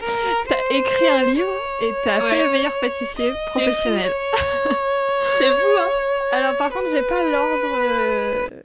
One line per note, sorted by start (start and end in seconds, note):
0.00 0.45 A#4
0.45 1.35 C5
1.36 3.15 C#5
3.16 4.03 D#5
4.03 6.70 C#5
6.70 8.49 B4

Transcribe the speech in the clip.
t'as écrit un livre et t'as Ouais. fait le meilleur pâtissier professionnel. C'est fou, hein. Alors, par contre, j'ai pas l'ordre euh,